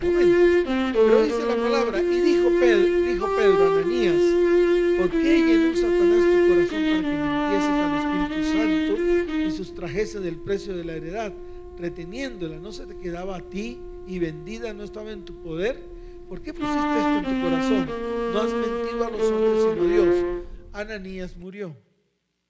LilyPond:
\new Staff \with { instrumentName = "viola" } { \time 4/4 \tempo 4 = 94 f'4 c'8 a8 ais4 f'4~ | f'4 g'4 f'2 | e'4 f'4. dis'8 d'4~ | d'4 dis'4 f'8 dis'8 f'4~ |
f'1~ | f'1~ | f'2 d'4 c'4 | ais2 a4 f4 | }